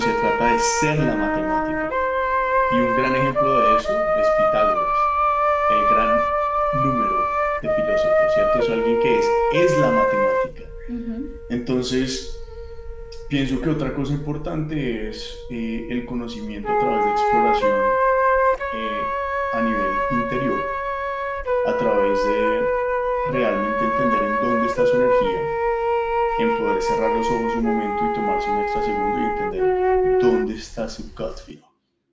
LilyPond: \new Staff \with { instrumentName = "flute" } { \time 4/4 \tempo 4 = 63 ais'4 dis'4 c''4. d''8 | dis''4 d''2. | dis''4 ais'4 c''4 ais'4~ | ais'1~ |
ais'4. gis'4 c''4 cis''8~ | cis''2~ cis''8 b'4.~ | b'8 cis''4. b'8 ais'4.~ | ais'4 gis'2 fis'4 | }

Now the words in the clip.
se trata de ser la matemática. Y un gran ejemplo de eso es Pitágoras, el gran número de filósofos, ¿cierto? Es alguien que es, es la matemática. Entonces, pienso que otra cosa importante es eh, el conocimiento a través de exploración eh, a nivel interior, a través de realmente entender en dónde está su energía, en poder cerrar los ojos un momento y tomarse un extra segundo y entender dónde está su gut.